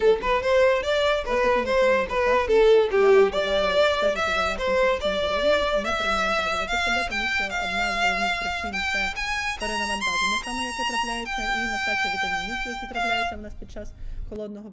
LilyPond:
\new Staff \with { instrumentName = "violin" } { \time 4/4 \tempo 4 = 144 a'8 b'8 c''4 d''4 b'4 | c''4 b'4 a'4 g'4 | d''2 e''4 c''4 | d''2 e''2 |
f''4 g''4 f''2~ | f''4 g''4 gis''4 ais''4 | c'''4 ais''2 g''4~ | g''2. f''4 | }